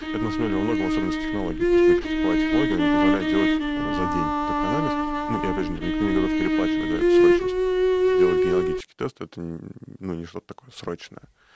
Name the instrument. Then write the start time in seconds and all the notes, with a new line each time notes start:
viola
0.01 D#4
1.60 F4
2.04 D#4
2.78 D4
3.21 D#4
3.60 D4
5.80 D#4
6.99 F4
7.38 F#4